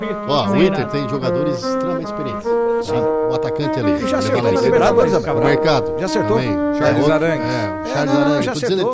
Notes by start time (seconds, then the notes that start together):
0.00 G#3
0.42 G3
0.79 G#3
1.20 F3
1.60 C4
2.02 G#3
2.43 A#3
2.86 D#3
3.61 D#4
3.81 D4
4.00 C4
4.41 A#3
5.26 D#3
6.04 D#4
6.43 D4
7.26 D#4
8.06 D4